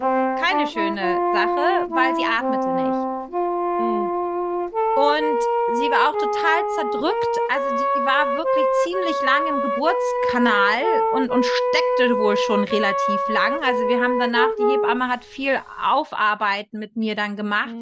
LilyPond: \new Staff \with { instrumentName = "saxophone" } { \time 4/4 \tempo 4 = 128 c'4 d'8 e'8 f'2 | e'4 c'2 f'4~ | f'2 a'4 ais'4~ | ais'4 gis'2 ais'4 |
cis''2 c''4 cis''4~ | cis''4 b'2 a'4 | b'2. cis''4~ | cis''4 b'4. a'8 gis'4 | }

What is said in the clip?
keine schöne Sache, weil sie atmete nicht. Mhm. Und sie war auch total zerdrückt. Also die war wirklich ziemlich lang im Geburtskanal und, und steckte wohl schon relativ lang. Also wir haben danach, die Hebamme hat viel Aufarbeiten mit mir dann gemacht, mhm.